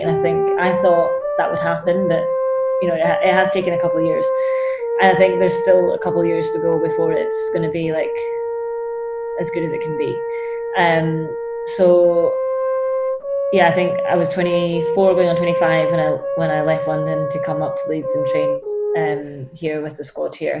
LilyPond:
\new Staff \with { instrumentName = "horn" } { \time 4/4 \tempo 4 = 100 g'4 c''4 d''4 c''4~ | c''4 d''4 c''2 | ais'2 a'2~ | a'4 ais'2.~ |
ais'1 | c''2 cis''2 | c''8 ais'8 c''2 cis''4~ | cis''2 c''4 gis'4 | }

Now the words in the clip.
And I think I thought that would happen, but you know, it, it has taken a couple of years. And I think there's still a couple of years to go before it's going to be like as good as it can be. Um, so yeah, I think I was 24, going on 25 when I when I left London to come up to Leeds and train um, here with the squad here.